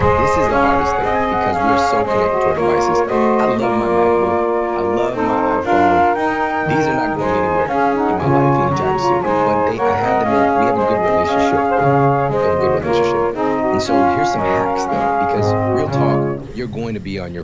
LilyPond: <<
  \new Staff \with { instrumentName = "flute" } { \time 4/4 \tempo 4 = 117 dis''4 f''8 fis''8. gis''16 fis''8 f''4 | dis''4 cis''4 dis''4 d''4~ | d''2 c''4 f''4 | g''2 gis''4 f''8 fis''8 |
gis''4 ais''4 gis''4 fis''4 | f''4 dis''4 f''2 | dis''4 cis''4 dis''4 f''4 | dis''8 f''16 fis''16 f''4 dis''4 cis''4 | }
  \new Staff \with { instrumentName = "saxophone" } { \time 4/4 c''4 cis''4 dis''4 cis''4 | c''4 ais'4 c''4 ais'4~ | ais'2 a'4 ais'4~ | ais'2 c''4 gis'4 |
cis''2 c''4 cis''8 dis''8~ | dis''8 cis''8 c''8 dis''4 cis''16 c''16 cis''4 | c''4 ais'4 gis'8 fis'8 f'4 | ais'4 gis'4. fis'8 f'4 | }
  \new Staff \with { instrumentName = "saxophone" } { \time 4/4 gis'1~ | gis'8 fis'8 f'4 fis'4 f'4~ | f'2 dis'4 f'4 | dis'2. cis'8 dis'8 |
f'4 fis'8 f'8 dis'4 ais'4 | gis'1~ | gis'8 fis'8 f'4 dis'4 cis'4~ | cis'2 c'4 gis4 | }
  \new Staff \with { instrumentName = "double bass" } { \time 4/4 gis4 cis'4 c'4 cis'4 | gis4 ais4 a4 ais4~ | ais2 c'4 d'4 | dis'4 dis4 gis4 cis'4 |
cis4 fis4 gis4 ais8 c'8 | cis'4 gis8 c'8 cis'4 cis4 | gis4 ais4 c'4 cis'4 | fis4 gis4 gis,4 cis4 | }
>>